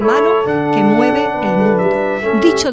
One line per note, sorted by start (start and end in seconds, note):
0.00 0.45 A3
0.00 0.44 E4
0.00 1.34 A4
0.00 0.47 C#5
0.44 0.89 D3
0.44 2.22 D4
0.44 1.78 F#5
0.89 1.11 D4
1.13 1.34 C#4
1.34 1.56 B3
1.34 2.23 B4
1.57 1.79 A3
1.78 2.22 G3
1.78 2.67 E5
2.22 2.66 A3
2.22 2.66 C#4
2.22 2.43 A4
2.43 2.66 G4